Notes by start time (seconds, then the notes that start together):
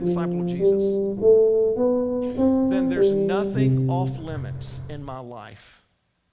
0.00 F3
0.58 G3
1.20 A3
1.76 B3
2.37 C4
2.95 G3
3.54 C3